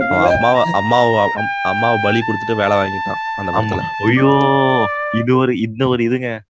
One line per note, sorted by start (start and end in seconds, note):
0.00 0.28 F5
0.29 0.54 G5
0.54 1.37 A#5
1.37 2.20 G5
2.20 4.14 A5
4.15 5.26 D5